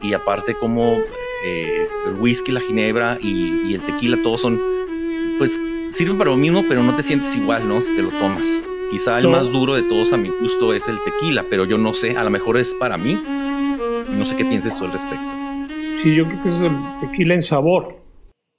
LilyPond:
\new Staff \with { instrumentName = "viola" } { \time 4/4 \tempo 4 = 111 gis'4. a'8 b'4 a'8 gis'8 | fis'2 e'4 d'8 e'8 | fis'4 e'2 fis'4 | e'8 d'8 cis'4 fis'8 e'8 d'8 e'8 |
fis'2 f'4 fis'4 | gis'4 fis'2. | dis'8 cis'4 ais8 c'4 cis'4~ | cis'4 dis'4 cis'2 | }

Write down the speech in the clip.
Y aparte como eh, el whisky, la ginebra y, y el tequila, todos son, pues sirven para lo mismo, pero no te sientes igual, ¿no? Si te lo tomas. Quizá el más duro de todos a mi gusto es el tequila, pero yo no sé, a lo mejor es para mí. No sé qué pienses tú al respecto. Sí, yo creo que es el tequila en sabor.